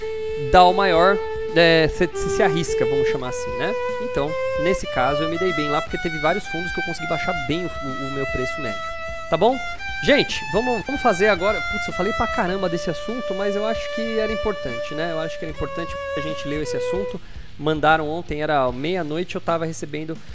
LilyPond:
\new Staff \with { instrumentName = "violin" } { \time 4/4 \tempo 4 = 112 a'1 | g'4 a'4 b'2 | c''4 d''4 e''4 fis''4 | g''4 f''4 e''2~ |
e''4.~ e''16 f''8 g''4 a''8.~ | a''16 g''4 f''4 e''4 d''8.~ | d''1~ | d''4 cis''2 b'4 | }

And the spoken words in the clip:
dá o maior é, você, se arrisca, vamos chamar assim, né? Então, nesse caso, eu me dei bem lá porque teve vários fundos que eu consegui baixar bem o, o, o meu preço médio. Tá bom? Gente, vamos, vamos fazer agora. Putz, eu falei pra caramba desse assunto, mas eu acho que era importante, né? Eu acho que era importante a gente ler esse assunto. Mandaram ontem, era meia-noite, eu tava recebendo